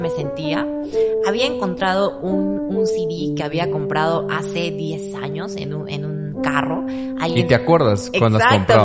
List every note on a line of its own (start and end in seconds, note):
0.00 0.21 B3
0.22 0.43 C#4
0.43 0.88 D4
0.92 1.36 A3
1.36 1.78 B3
1.78 2.24 C#4
2.28 2.73 D4
2.73 3.17 A3
3.17 3.60 D3
3.60 6.33 G3
6.36 7.25 C4
7.25 8.15 B3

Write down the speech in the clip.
me sentía, había encontrado un, un CD que había comprado hace 10 años en un, en un carro. ¿Y te acuerdas cuando has comprado?